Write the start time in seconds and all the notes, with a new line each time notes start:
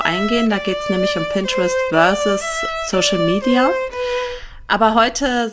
0.00 E5
0.49 D5
1.43 C5
1.93 D5
2.41 E5
2.92 D5
3.40 C5
3.91 B4